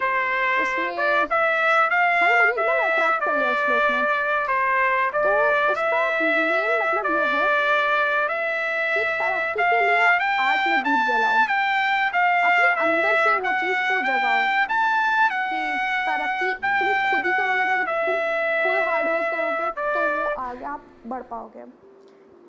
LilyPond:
\new Staff \with { instrumentName = "trumpet" } { \time 4/4 \tempo 4 = 94 c''4. d''8 e''4 f''4 | e''4 d''2 c''4 | d''4 e''2 d''4~ | d''4 e''2 f''4 |
g''4 a''4 g''4 f''4 | e''4 fis''4 g''4 a''4 | fis''2 g''4 fis''4 | e''2. d''4 | }